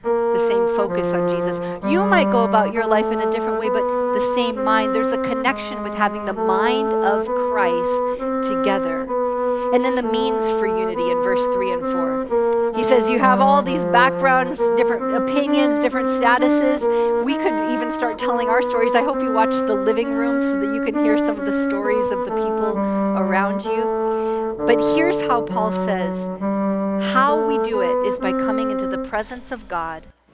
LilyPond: \new Staff \with { instrumentName = "bassoon" } { \time 4/4 \tempo 4 = 66 ais4 f4 g4 a4 | b4 c'4 gis4 a4 | b4 c'4 b4 a4 | b4 c'8 ais8 a8 g8 f4 |
ais8 c'8 d'8 c'8 d'8 ais8 dis'4 | b4 c'4 cis'4 d'8 cis'8 | b8 a8 g4 a4 d4 | fis4 g4 a8 b8 c'4 | }